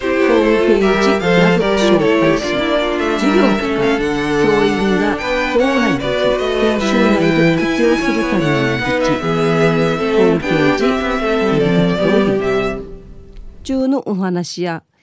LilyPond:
<<
  \new Staff \with { instrumentName = "violin" } { \time 4/4 \tempo 4 = 150 c''2 e''4 f''4 | d''4 cis''4 d''4. e''8~ | e''4. f''8 fis''2~ | fis''4 g''4 fis''4 d''4 |
dis''4 e''4 g''4 gis''4~ | gis''4 fis''4. e''4.~ | e''2 g''4 e''4~ | e''4 d''2 e''4 | }
  \new Staff \with { instrumentName = "violin" } { \time 4/4 g'4 a'4 ais'4 c''4 | ais'4 a'8 g'8 f'8 e'8 f'4 | ais'4 a'2.~ | a'4 b'4 cis''4 b'4~ |
b'1 | cis''2 b'4 gis'4~ | gis'4 a'4 g'2 | a'2 g'2 | }
  \new Staff \with { instrumentName = "viola" } { \time 4/4 e'4. f'8 g'4 a'4 | g'8 f'8 e'4 d'2~ | d'4 cis'4 d'2~ | d'2 cis'4 fis'4~ |
fis'4 e'2.~ | e'2 dis'4 b4~ | b4 c'4 d'4 c'4~ | c'2 b4 g4 | }
  \new Staff \with { instrumentName = "cello" } { \time 4/4 c'8 b8 a4 g4 f4 | g4 a4 ais4. a8 | g4 a4 d2 | d'4 b4 ais4 b4 |
a4 g4 e4 e'8 dis'8 | cis'8 b8 a4 b4 e4~ | e4 a4 b4 c'8 b8 | a8 g8 f4 g4 c4 | }
>>